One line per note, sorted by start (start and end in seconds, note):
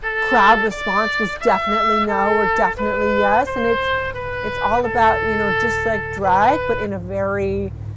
0.02 0.70 A4
0.70 1.39 D5
1.39 2.07 E5
2.07 2.76 A4
2.76 3.45 B4
3.45 4.14 C5
4.14 4.82 B4
4.82 6.20 A4
6.23 6.87 B4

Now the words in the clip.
crowd response was definitely no or definitely yes. And it's it's all about, you know, just like drag, but in a very